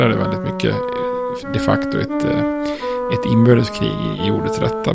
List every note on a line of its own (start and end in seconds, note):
0.00 0.66 F#3
0.69 1.39 B3
1.41 2.08 C#4
2.08 2.77 D4
2.79 3.49 B3
3.50 4.16 G#3
4.16 4.86 A3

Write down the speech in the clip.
är det väldigt mycket eh, de facto ett, eh, ett inbördeskrig i ordets rätta